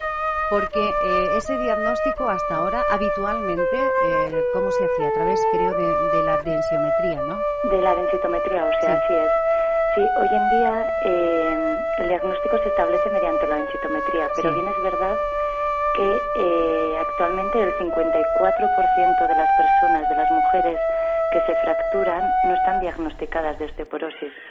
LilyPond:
\new Staff \with { instrumentName = "flute" } { \time 4/4 \tempo 4 = 84 dis''4 d''4 dis''4 d''4~ | d''4 c''4 b'4 a'4 | d''4 e''4 d''2 | e''2 fis''4 e''4~ |
e''4 d''2 cis''4 | d''1~ | d''4 e''4 fis''4 g''4 | fis''4 e''2 fis''4 | }